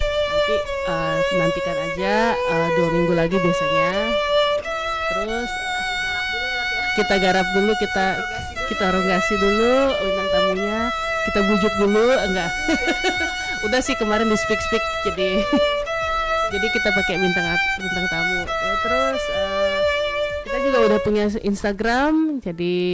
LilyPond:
\new Staff \with { instrumentName = "violin" } { \time 4/4 \tempo 4 = 91 d''4 cis''2 b'4~ | b'4 cis''4 d''4 e''4 | fis''1~ | fis''4 e''2 d''4 |
e''2 fis''2~ | fis''4 e''2 d''4 | e''4 fis''4 g''4 fis''4 | e''4 d''2 cis''4 | }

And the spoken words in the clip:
Nanti uh, nantikan aja uh, dua minggu lagi biasanya Terus kita garap dulu ya, ya. Kita garap dulu, kita dulu kita rogasi ya. dulu bintang tamunya, kita bujuk dulu enggak. Udah sih kemarin di speak speak jadi jadi kita pakai bintang bintang tamu. Terus uh, kita juga udah punya Instagram, jadi